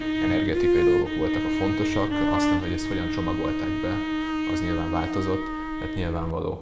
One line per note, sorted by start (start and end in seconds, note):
0.00 0.52 D#4
0.53 1.05 F4
1.05 2.10 D#4
2.10 2.61 D4
2.61 6.29 D#4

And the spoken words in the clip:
energetikai dolgok voltak a fontosak. Aztán, hogy ezt hogyan csomagolták be, az nyilván változott. Hát nyilvánvaló,